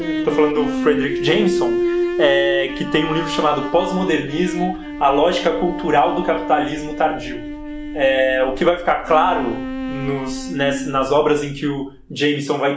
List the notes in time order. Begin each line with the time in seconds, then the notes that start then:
0.00 D#4
0.29 D4
0.54 C4
1.07 F4
2.67 D4
4.27 D#4
4.80 D4
9.04 C4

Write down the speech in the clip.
Estou uhum. falando do Frederick Jameson, é, que tem um livro chamado Pós-Modernismo, a lógica cultural do capitalismo tardio. É, o que vai ficar claro nos, nas, nas, obras em que o Jameson vai